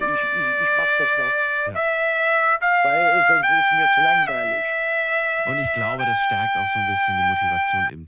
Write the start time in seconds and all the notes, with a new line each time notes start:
0.00 D5
1.74 E5
2.61 F5
3.42 G5
4.27 E5
5.98 G5